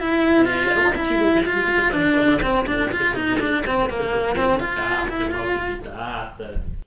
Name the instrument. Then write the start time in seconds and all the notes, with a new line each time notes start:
cello
0.00 E4
0.45 F4
0.95 E4
1.45 F4
1.92 D4
2.41 C4
2.67 D4
2.91 F4
3.15 D#4
3.40 D4
3.66 C4
3.89 A#3
4.36 C4
4.59 F4
5.08 E4
5.30 F4